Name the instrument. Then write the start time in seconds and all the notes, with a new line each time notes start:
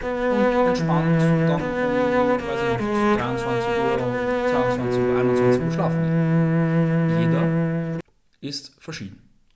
cello
0.01 B3
0.78 E3
1.60 B3
2.39 A#3
2.79 G#3
3.20 A#3
3.99 B3
4.79 B2
5.59 E3